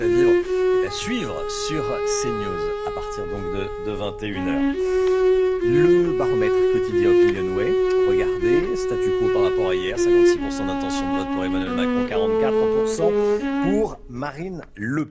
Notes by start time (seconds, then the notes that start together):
0.01 F4
0.45 F#4
0.86 G#4
4.34 C#4
4.74 F#4
5.60 F4
6.05 F#4
6.90 F4
7.36 F#4
8.40 F4
8.64 F#4
9.95 F4
10.37 C#4
11.66 B3
12.11 A3
12.98 G#3
13.40 C#4